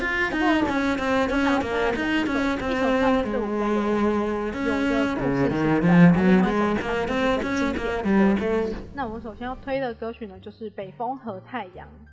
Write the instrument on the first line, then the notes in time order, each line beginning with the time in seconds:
cello
0.00 F4
0.31 D#4
0.69 C#4
0.98 C4
1.29 C#4
1.61 A#3
1.95 D#4
2.26 C#4
2.60 C4
3.24 G#3
4.53 C#4
5.19 C#3
5.50 D#3
5.82 F3
6.15 F#3
6.44 G#3
6.81 A#3
7.08 C4
7.42 C#4
7.77 A#3
8.04 G3
8.39 A3